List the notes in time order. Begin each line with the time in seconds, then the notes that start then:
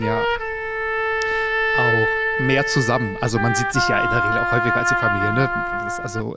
0.00 A#4
0.39 A4
3.34 G4
3.73 F4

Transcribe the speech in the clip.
ja auch mehr zusammen. Also man sieht sich ja in der Regel auch häufiger als die Familie. Ne? Also